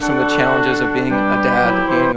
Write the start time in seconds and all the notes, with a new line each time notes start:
0.00 D3 D4 F#4 A4
1.08 G3 G4 B4
1.60 F#3 E4
1.86 E3 C5